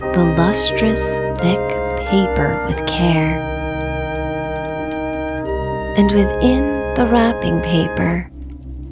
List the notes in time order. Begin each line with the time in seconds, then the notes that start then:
0.00 C4 D#4 G4 D#5
0.33 G#4
0.68 G3 A#4
1.37 G#3 C5 F5
2.05 A#3 D4 A#4
2.71 D#3 D#4 G5
4.78 D#4
5.43 G3 A#5
6.11 G#3 C5 G#5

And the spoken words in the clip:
the lustrous, thick paper with care. And within the wrapping paper,